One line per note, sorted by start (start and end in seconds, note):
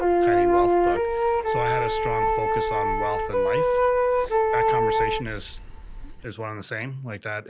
0.00 0.95 F4
0.95 1.42 A#4
1.44 3.31 A4
3.31 4.26 B4
4.29 5.25 A4